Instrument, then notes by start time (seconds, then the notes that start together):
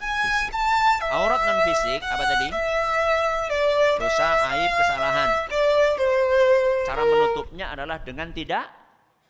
violin
0.00 G#5
0.52 A5
1.00 E5
2.01 F#5
2.51 E5
3.49 D5
4.00 E5
4.49 F5
4.97 E5
5.50 D5
5.97 C5
6.94 A#4